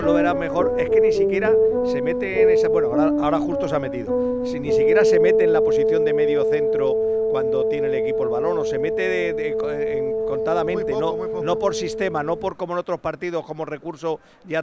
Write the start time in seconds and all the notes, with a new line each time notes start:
0.02 D4
0.29 C#4
0.60 B3
0.88 A3
1.14 G3
1.44 A3
1.71 B3
2.35 A3
2.92 D4
3.49 C#4
4.06 B3
4.66 A3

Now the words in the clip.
lo verás mejor. Es que ni siquiera se mete en esa. Bueno, ahora, ahora justo se ha metido. Si ni siquiera se mete en la posición de medio centro cuando tiene el equipo el balón, o se mete en, contadamente, no, no por sistema, no por como en otros partidos, como recurso ya